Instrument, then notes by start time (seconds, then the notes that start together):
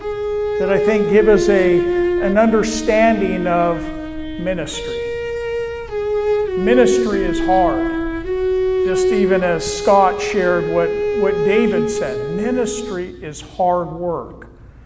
viola
0.00 G#4
1.17 F4
2.37 D#4
4.72 A#4
5.89 G#4
6.47 F#4
7.11 E4
8.25 F#4
9.42 G#4